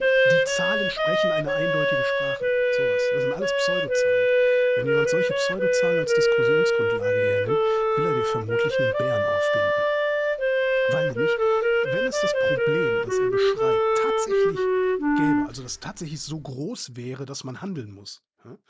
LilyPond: \new Staff \with { instrumentName = "clarinet" } { \time 4/4 \tempo 4 = 124 c''4 cis''4 dis''4 cis''4~ | cis''4 b'2 cis''4 | b'2 ais'8 b'8 cis''8 b'8~ | b'8 ais'2 b'4 a'8~ |
a'4. ais'8 c''8 d''4.~ | d''4. c''4. ais'8 a'8 | ais'8 c''8 d''8 c''8 ais'4 fis'8 g'8 | a'4. g'8 fis'4 d'4 | }